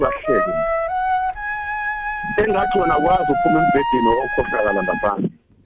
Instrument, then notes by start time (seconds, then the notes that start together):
flute
0.00 C#5
0.23 D#5
0.45 E5
0.88 F#5
1.34 G#5
2.45 F#5
3.32 F5
3.77 A#5
4.19 G#5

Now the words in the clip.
bahleke. Engathi wena kwazi uphuma embhedeni okhohlakala ngaphandle.